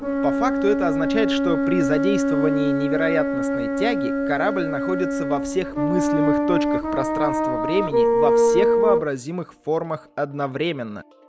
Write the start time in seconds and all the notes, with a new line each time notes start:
0.00 C#4
5.73 D4
6.81 D#4
7.90 A#3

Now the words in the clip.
По факту это означает, что при задействовании невероятностной тяги корабль находится во всех мыслимых точках пространства-времени во всех вообразимых формах одновременно.